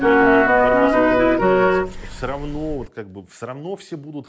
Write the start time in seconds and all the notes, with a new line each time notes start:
0.00 A#3 C#4 F#4 F#5
0.24 E5
0.45 B3 D#5
0.72 C#4
0.91 B2 D#4 B4
1.16 E4
1.38 F#3 F#4 A#4 C#5